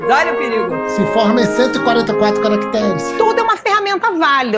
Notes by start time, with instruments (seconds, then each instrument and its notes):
0.00 tuba A#3, trombone F4, horn A#4, trumpet C#5
0.36 trombone G4
0.51 trombone F4
0.68 tuba C4, trombone D#4, horn G#4, trumpet C5
1.02 tuba C#4
1.39 tuba D#4, trumpet A#4
1.73 tuba D#3, trombone C#4, horn G4
2.08 tuba G#3, trombone C4, trumpet G#4, horn G#4
2.77 tuba A#3, trombone C#4, horn F4, trumpet C#5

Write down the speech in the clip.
Olha o perigo. Se informa em 144 caracteres. Tudo é uma ferramenta válida.